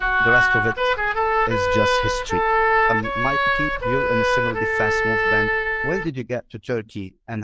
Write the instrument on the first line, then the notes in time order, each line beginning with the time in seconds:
oboe
0.00 F#4
0.76 B4
0.97 G#4
1.14 A4
1.49 B4
2.29 A4
3.03 C#5
3.81 B4
4.54 A4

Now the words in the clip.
the rest of it is just history. Um, Mike, you in the civil defense movement, when did you get to Turkey and